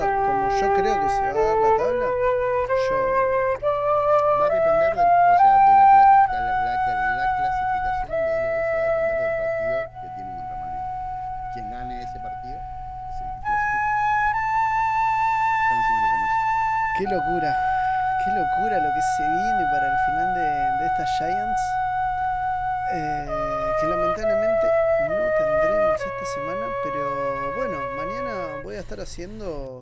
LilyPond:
\new Staff \with { instrumentName = "flute" } { \time 4/4 \tempo 4 = 67 g'4. a'8 b'4 c''4 | d''4 e''8 f''8 g''4 fis''4~ | fis''4 e''2 fis''4~ | fis''2. gis''4 |
a''2. fis''4~ | fis''1~ | fis''2 dis''4 e''4 | dis''4 cis''2. | }